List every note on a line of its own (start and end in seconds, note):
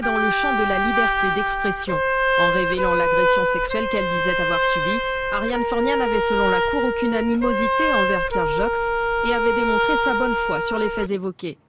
0.01 1.86 G4
1.87 2.77 C5
2.77 3.69 B4
3.69 5.52 C5
5.52 7.36 A#4
7.41 8.31 C5
8.31 11.06 A#4